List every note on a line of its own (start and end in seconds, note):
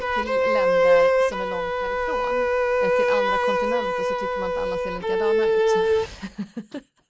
0.00 0.25 B4
0.25 1.31 C5
1.31 5.00 B4
5.02 6.06 A4